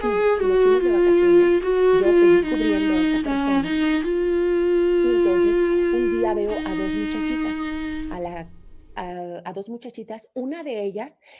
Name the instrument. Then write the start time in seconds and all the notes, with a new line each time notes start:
viola
0.00 G#4
0.40 F#4
0.80 F4
1.62 F#4
2.03 F4
2.43 D#4
3.24 C#4
3.63 D#4
4.03 F4
6.50 D#4